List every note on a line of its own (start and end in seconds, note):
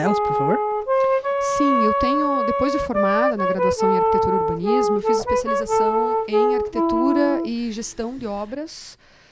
0.00 0.84 G#4
0.85 1.21 C5
1.21 2.89 C#5
2.92 3.34 D5
3.35 3.56 C#5
3.56 3.75 B4
3.75 4.59 A4
4.60 5.01 G#4
5.01 5.22 A4
5.24 5.43 B4
5.43 5.64 C#5
5.65 6.27 A4
6.27 6.69 G#4
6.70 7.54 E4